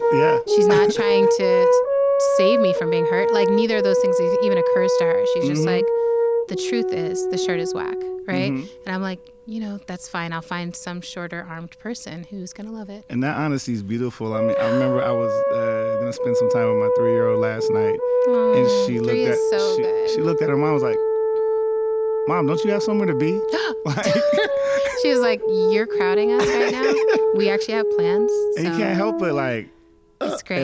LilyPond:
\new Staff \with { instrumentName = "horn" } { \time 4/4 \tempo 4 = 65 ais'8 gis'8 ais'8 b'8 cis''4 ais'4 | b'2 ais'4 fis'4~ | fis'4 b'2.~ | b'2.~ b'8 cis''8~ |
cis''4. b'4. a'8 b'8~ | b'8 a'2.~ a'8~ | a'2 d''8 cis''8 b'8 a'8 | gis'4 a'4 gis'4 e'4 | }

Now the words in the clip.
Yeah. She's not trying to save me from being hurt. Like neither of those things even occurs to her. She's Mm-hmm. just like, the truth is the shirt is whack, right? And I'm like, you know, that's fine. I'll find some shorter armed person who's gonna love it. And that honesty is beautiful. I mean, I remember I was uh, gonna spend some time with my three year old last night, and she looked at so she, she looked at her mom and was like, "Mom, don't you have somewhere to be?" like, She was like, "You're crowding us right now. we actually have plans." and you can't help but like It's great.